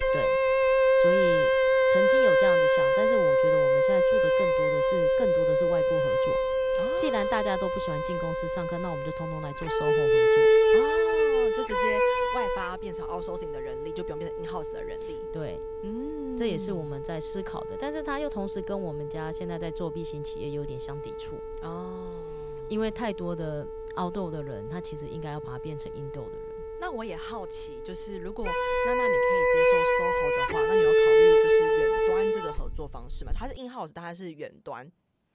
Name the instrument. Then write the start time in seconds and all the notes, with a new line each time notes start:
violin
0.00 C5
9.65 A4
11.69 B4
12.70 A4
28.46 B4
30.51 A4